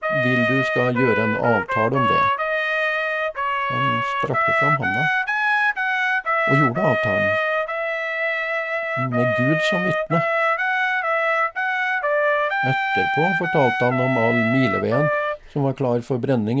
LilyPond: \new Staff \with { instrumentName = "trumpet" } { \time 4/4 \tempo 4 = 125 dis''2 b'4 ais'8 c''8 | cis''4 dis''2 cis''4~ | cis''4 e''4 fis''4 gis''4 | fis''4 e''4 dis''2 |
e''2. dis''4~ | dis''4 e''4 fis''4 e''4 | fis''4 d''4 g''2 | fis''4 e''2 d''4 | }